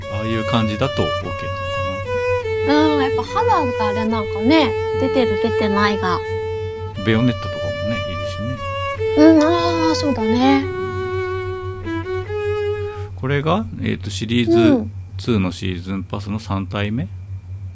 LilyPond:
\new Staff \with { instrumentName = "violin" } { \time 4/4 \tempo 4 = 147 cis''2 d''4 cis''4~ | cis''4 b'4 a'2 | b'2 a'2~ | a'1~ |
a'4 d''2.~ | d''4 cis''4 a'4 b'4~ | b'4 a'8 g'8 fis'2~ | fis'4 e'8 fis'8 gis'2 | }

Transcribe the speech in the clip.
ああいう感じだと OK なのかなって うん、やっぱ肌があれなんかね、出てる出てないが。ベヨネッタとかもねいるしね、うん、ああ、そうだね。うんこれが、えー、とシリーうんズ2のシーズンパスの3体目